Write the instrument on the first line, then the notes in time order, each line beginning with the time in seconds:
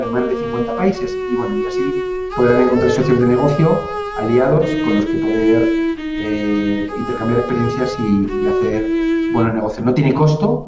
viola
0.00 A#3
0.93 F#4
2.31 G#4
2.75 A4
3.01 F#4
3.20 G#4
4.62 D#4
5.04 E4
5.97 D#4
6.88 G#4
8.28 F#4
8.72 E4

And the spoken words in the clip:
de más de 50 países y bueno, y así podrán encontrar socios de negocio, aliados con los que poder eh, intercambiar experiencias y, hacer buenos negocios. No tiene costo,